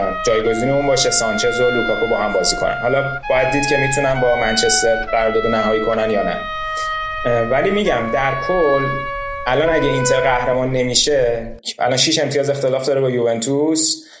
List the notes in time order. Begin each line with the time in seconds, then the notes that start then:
0.00 D#5
0.43 F5
3.22 G#5
4.14 F#5
5.06 E5
5.96 D#5
7.84 C#5
9.64 B4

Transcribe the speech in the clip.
جایگزین اون باشه سانچز و لوکاکو با هم بازی کنن. حالا باید دید که می‌تونن با منچستر قرارداد نهایی کنن یا نه. ولی میگم در کل الان اگه اینتر قهرمان نمیشه الان 6 امتیاز اختلاف داره با یوونتوس